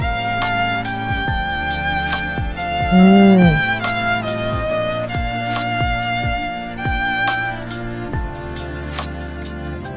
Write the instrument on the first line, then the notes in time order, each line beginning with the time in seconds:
violin
0.00 F5
0.84 G5
2.56 F5
3.37 G5
3.80 F5
4.22 D#5
5.08 F5
6.76 G5